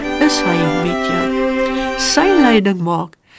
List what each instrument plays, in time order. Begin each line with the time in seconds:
0.00 cello B3, viola D4, violin G4 G5
0.63 violin F5
0.86 viola C4, cello C4, violin E5
1.30 violin C5
1.76 violin G5
2.14 cello A#3, viola D4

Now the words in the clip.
is hy met jou. Sy leiding maak